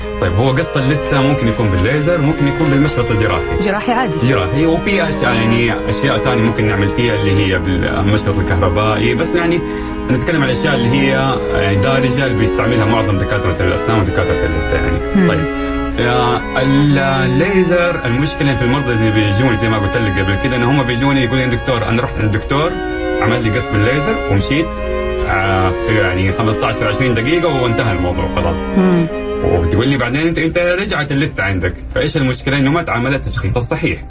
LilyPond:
<<
  \new Staff \with { instrumentName = "violin" } { \time 4/4 \tempo 4 = 64 dis''2 f''2 | dis''4. cis''8 b'4 ais'4 | gis'2. ais'4 | b'4 cis''4 dis''8 e''8 fis''4 |
e''4 fis''4 a''4 gis''4~ | gis''1 | fis''4 f''4 dis''4 cis''4 | dis''4 f''4 dis''2 | }
  \new Staff \with { instrumentName = "violin" } { \time 4/4 c''2~ c''8 ais'16 c''16 f'4 | ais'2~ ais'8 gis'4 g'8 | dis'1~ | dis'4 cis'4 fis'8 gis'8 a'8 gis'8~ |
gis'4 a'8 b'8 cis''2~ | cis''1~ | cis''8 c''8 cis''4 c''4 ais'4 | gis'8 fis'8 f'4 ais'4 gis'4 | }
  \new Staff \with { instrumentName = "viola" } { \time 4/4 gis'2~ gis'8 f'8 ais'8 gis'8 | g'4 dis'2~ dis'8. cis'16 | b2. ais4 | gis8 b8 fis'8 e'8 dis'2 |
cis'2 fis'4 f'4~ | f'1 | fis'4 gis'4. fis'8 f'4 | dis'4 cis'2 c'4 | }
  \new Staff \with { instrumentName = "cello" } { \time 4/4 gis8 ais8 c'8 gis8 cis'8. c'16 ais4 | dis4 g4 gis4 dis4 | gis,2 gis4 g4 | gis4 ais4 b4 c'4 |
cis'4 a8 gis8 fis4 cis'4~ | cis'2. ais4 | dis'4 cis'4 gis4 ais4 | c'4 cis'4 g4 gis4 | }
>>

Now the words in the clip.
طيب هو قص اللثة ممكن يكون بالليزر ممكن يكون بالمشرط الجراحي جراحي عادي. جراحي وفي أشياء يعني أشياء ثانية ممكن نعمل فيها اللي هي بالمشرط الكهربائي بس يعني نتكلم عن الاشياء اللي هي يعني دارجة اللي بيستعملها معظم دكاترة الأسنان ودكاترة اللثة يعني. مم. طيب آه، الليزر المشكلة في المرضى اللي بيجوني زي ما قلت لك قبل كده إن هم بيجوني يقولوا لي دكتور أنا رحت عند الدكتور عمل لي قص بالليزر ومشيت آه، في يعني 15 20 دقيقة وانتهى الموضوع خلاص. مم. وتقول لي بعدين انت أنت رجعت اللثة عندك فإيش المشكلة؟ إنه ما تعاملت التشخيص الصحيح.